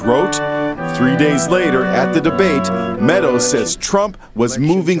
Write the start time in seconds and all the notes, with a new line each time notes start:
0.00 D3 D4 F#4 D5
0.75 E3 B3 G4 C#5
1.14 D5
1.30 E5
1.47 F#3 F#4 D5
2.23 F#2 E4 C#5
2.62 A#3
2.95 B2 B3 D4 B4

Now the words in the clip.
wrote. Three days later, at the debate, Meadows says Trump was moving